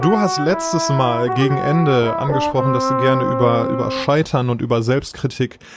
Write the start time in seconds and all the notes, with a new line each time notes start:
0.00 F#4
0.49 E4
1.26 F#4
1.39 G4
1.49 F#4
2.03 E4
2.30 D4
2.54 C4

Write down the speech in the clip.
Du hast letztes Mal gegen Ende angesprochen, dass du gerne über, über Scheitern und über Selbstkritik